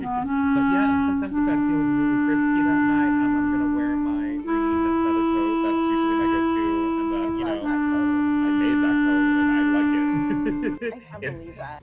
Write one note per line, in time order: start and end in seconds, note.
0.00 0.24 B3
0.24 1.29 C#4
1.29 4.44 D4
4.44 7.60 E4
7.60 10.76 D4